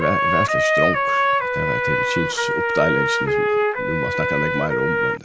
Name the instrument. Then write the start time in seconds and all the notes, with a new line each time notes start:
trumpet
0.00 C#5
0.47 D#5
0.94 C#5
1.40 B4
2.36 A#4
3.26 G#4
3.75 B4
4.69 A#4